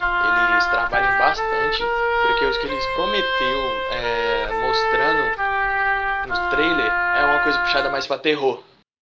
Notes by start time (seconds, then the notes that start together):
0.00 F4
0.91 G4
1.36 A4
1.79 A#4
2.67 C5
4.02 A#4
4.49 A4
5.37 G4
6.28 F4